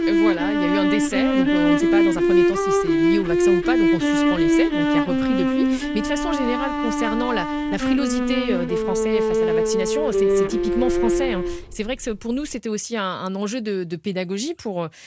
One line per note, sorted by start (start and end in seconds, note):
0.00 0.36 E4
0.37 1.10 D4
1.11 1.45 C4
1.45 1.79 D4
1.79 2.16 E4
2.19 2.53 F4
2.53 2.86 G4
2.86 3.22 E4
3.27 3.63 F4
3.64 3.99 E4
3.99 4.35 D4
4.36 4.71 E4
4.71 5.06 D4
5.06 5.78 C4
5.80 7.79 D4
7.79 7.97 C4
7.97 8.68 B3
8.68 10.11 A3
10.11 10.48 G3
10.51 11.59 F3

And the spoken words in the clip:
Voilà, il y a eu un décès, donc euh, on ne sait pas dans un premier temps si c'est lié au vaccin ou pas, donc on suspend l'essai, donc qui a repris depuis. Mais de façon générale, concernant la, frilosité euh, des Français face à la vaccination, c'est typiquement français. Hein. C'est vrai que pour nous, c'était aussi un, enjeu de, pédagogie pour, euh,